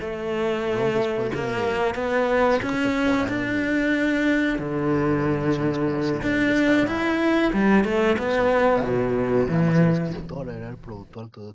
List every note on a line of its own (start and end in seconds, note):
0.00 1.30 A3
1.34 1.94 A#3
1.94 2.59 B3
2.62 3.27 C#4
3.28 4.58 D4
4.58 6.21 D3
6.22 6.87 D4
6.87 7.52 E4
7.53 7.84 G3
7.84 8.16 A3
8.18 8.82 B3
8.82 9.47 B2
9.48 10.13 E3